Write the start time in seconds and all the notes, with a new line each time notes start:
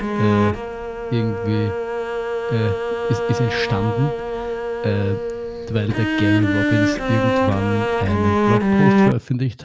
0.00 G#3
0.54 A#3
5.93 D#4
6.42 D4
6.98 C4
7.52 A#3
8.07 G#3
8.61 G3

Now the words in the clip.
äh, irgendwie äh, ist, ist entstanden, äh, weil der Gary Robbins irgendwann einen Blogpost veröffentlicht